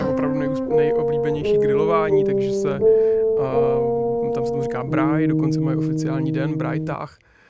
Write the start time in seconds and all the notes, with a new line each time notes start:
0.00 C4
0.69 A#3
1.42 G#3
2.07 G3
2.79 A3
3.52 A#3
4.87 D#3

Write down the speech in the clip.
Aha. opravdu nej, nejoblíbenější grilování, takže se, uh, tam se tomu říká braj, dokonce mají oficiální den, brajtách.